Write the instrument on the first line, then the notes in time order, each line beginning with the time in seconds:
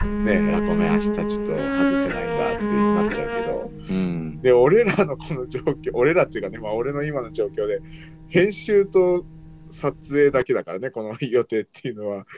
cello
0.01 G#3
1.57 C#4
2.12 A#3
2.59 G#3
3.13 A#3
3.65 D#3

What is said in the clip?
う、ね、いやごめん、明日ちょっと外せないんだってなっちゃうけど、うん。で、俺らのこの状況、俺らっていうかね、まあ俺の今の状況で、編集と撮影だけだからね、この予定っていうのは。